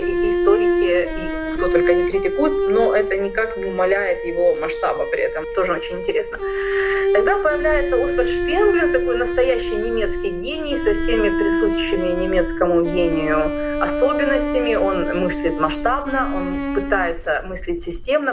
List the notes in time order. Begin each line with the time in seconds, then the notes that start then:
0.00 F4
1.05 D#4
1.57 F4
2.13 G4
3.19 A#4
6.38 G4
7.49 F4
10.69 E4
12.83 D4
16.04 C#4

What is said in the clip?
и историки, и кто только не критикует, но это никак не умаляет его масштаба при этом. Тоже очень интересно. Тогда появляется Освальд Шпенглер, такой настоящий немецкий гений со всеми присущими немецкому гению особенностями. Он мыслит масштабно, он пытается мыслить системно,